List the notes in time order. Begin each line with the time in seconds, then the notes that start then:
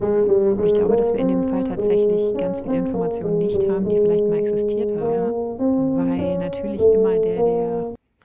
0.01 G#3
0.27 G3
0.57 G#3
0.88 A#3
1.17 C4
1.76 G#3
2.34 C#4
2.67 C4
2.94 A#3
3.23 G#3
3.53 G3
3.84 G#3
5.00 A#3
5.58 C4
6.18 C#4
6.78 A3
7.36 A#3